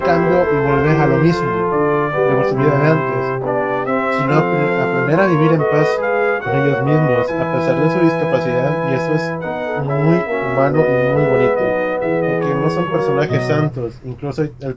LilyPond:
<<
  \new Staff \with { instrumentName = "trumpet" } { \time 4/4 \tempo 4 = 140 c''1 | d''2 c''2 | d''4 e''4 f''2 | cis''4 dis''4 f''4 fis''4 |
dis''4 gis''2.~ | gis''2 fis''4 e''4~ | e''4 dis''4 e''4 dis''4 | e''8 dis''8 cis''2 dis''4 | }
  \new Staff \with { instrumentName = "horn" } { \time 4/4 g'4 a'4 ais'4 a'4~ | a'4 g'2.~ | g'2 a'2 | ais'4 b'2 cis''4 |
b'1~ | b'2~ b'8 a'8 gis'4 | fis'2 gis'4 dis'4 | gis'2 fis'2 | }
  \new Staff \with { instrumentName = "trombone" } { \time 4/4 e'4. f'8 g'4 f'4~ | f'4 b4 e'2 | d'4 c'2. | f'4 fis'4 gis'4 fis'4~ |
fis'4 e'2.~ | e'2 dis'4 e'4 | cis'4 b2.~ | b2 ais4 fis4 | }
  \new Staff \with { instrumentName = "tuba" } { \time 4/4 c'8 b8 a4 e4 f4 | d4 g4 c2 | b4 c'4 f2 | ais4 a4 gis4 ais4 |
b4 e2.~ | e2 b4 cis'4 | ais4 b4 gis4 fis4 | e2 fis4 b,4 | }
>>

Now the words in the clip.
cambio y volver a lo mismo de su vida de antes, sino aprender a vivir en paz con ellos mismos a pesar de su discapacidad y eso es muy humano y muy bonito porque no son personajes santos incluso el